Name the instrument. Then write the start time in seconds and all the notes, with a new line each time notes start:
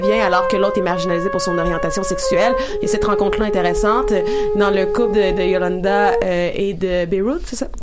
horn
0.00 C5
0.88 C#5
2.22 C5
2.68 G#4
5.82 A#4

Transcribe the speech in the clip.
vient, alors que l'autre est marginalisée pour son orientation sexuelle. A cette rencontre-là intéressante dans le couple de, de Yolanda euh, et de Beirut, c'est ça?